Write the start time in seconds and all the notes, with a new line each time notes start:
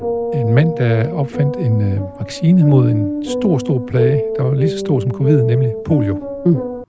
0.00 A#3
1.33 B3
1.96 C#4
2.60 D4
3.26 B3
3.94 A3
4.57 G3
5.22 A3
5.88 D4
6.19 C#4
6.55 B3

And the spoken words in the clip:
en mand, der opfandt en øh, vaccine mod en stor, stor plage, der var lige så stor som covid, nemlig polio.